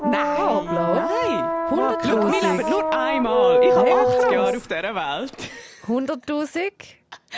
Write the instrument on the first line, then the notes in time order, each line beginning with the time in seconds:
trombone
0.00 D4
0.65 E4
2.60 D#4
3.27 B3